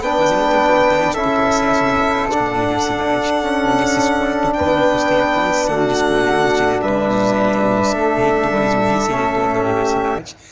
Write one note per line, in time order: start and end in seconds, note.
0.00 1.13 B3
0.00 1.16 D4
0.00 1.13 B4
0.00 1.13 G5
1.13 2.28 C#4
1.13 2.29 E4
1.13 4.53 A4
1.13 2.27 E5
2.30 3.42 D4
2.30 9.10 D4
2.30 4.53 F#5
3.42 4.55 C#4
4.53 5.68 B3
4.53 5.69 B4
4.53 5.66 G5
5.67 6.81 A3
5.67 6.82 F#4
5.67 6.80 F#5
6.81 7.94 G3
6.81 7.93 B4
6.81 10.19 E5
7.93 8.51 A3
7.93 9.63 A4
8.51 9.07 G3
9.07 10.19 A3
9.07 10.19 C#4
9.63 10.19 G4